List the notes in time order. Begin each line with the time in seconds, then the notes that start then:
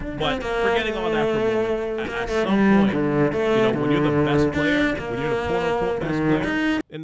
0.00 D4
0.21 C4
0.41 A#3
0.80 A3
2.07 A#3
2.28 A3
2.47 G3
2.92 D3
3.32 A3
3.74 D3
4.53 D4
4.98 A#3
6.02 D#3
6.43 D#4